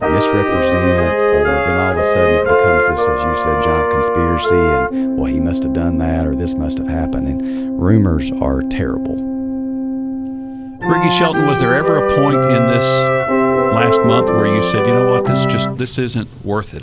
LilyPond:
<<
  \new Staff \with { instrumentName = "trumpet" } { \time 4/4 \tempo 4 = 122 dis''2. f''4 | dis''4 f''4 d''2~ | d''4 f''4 g''2~ | g''1~ |
g''1~ | g''2 a''4 g''4 | d''4 e''2.~ | e''4 d''2 e''4 | }
  \new Staff \with { instrumentName = "horn" } { \time 4/4 ais'4 c''2 cis''4 | c''2 ais'2~ | ais'4 c''2.~ | c''1~ |
c''1~ | c''1 | b'4 c''2 g'4 | a'2 g'2 | }
  \new Staff \with { instrumentName = "trombone" } { \time 4/4 g'2 gis'2~ | gis'4 f'2.~ | f'2 e'2~ | e'1~ |
e'1~ | e'2 f'4 g'4~ | g'2. c'4~ | c'2 b4 g4 | }
  \new Staff \with { instrumentName = "tuba" } { \time 4/4 dis'4 c'4 gis4 cis'4 | gis4 a4 ais2~ | ais4 a4 c'2~ | c'1~ |
c'1~ | c'2 f4 e8 f8 | g4 c2 c'8 b8 | a8 g8 f4 g4 c4 | }
>>